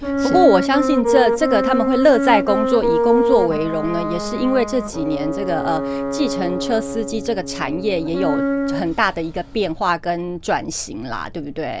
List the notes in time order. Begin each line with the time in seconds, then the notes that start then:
0.00 C#4
0.68 C4
1.02 A#3
1.38 C4
2.09 C#4
2.45 C4
2.80 A#3
3.48 G#3
4.92 C#3
8.11 C#4